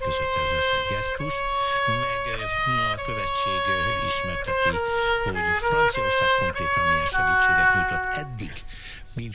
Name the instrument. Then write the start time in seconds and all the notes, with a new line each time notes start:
oboe
0.00 C5
1.18 C#5
2.38 D#5
2.97 C#5
4.46 C5
4.72 A#4
5.34 G#4
5.62 A#4
5.93 C5
6.54 C#5
7.12 F#4